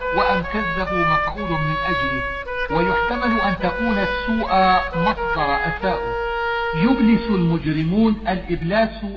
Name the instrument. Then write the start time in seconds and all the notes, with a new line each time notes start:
oboe
0.00 B4
0.43 C#5
0.85 D5
1.36 C#5
2.45 B4
2.68 A#4
3.12 C#5
3.59 B4
4.46 C#5
4.91 B4
5.16 A#4
5.37 G#4
5.80 A#4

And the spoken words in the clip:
وأن كذبوا مفعول من أجله. ويحتمل أن تكون السوء مصدر أساء يبلس المجرمون الإبلاس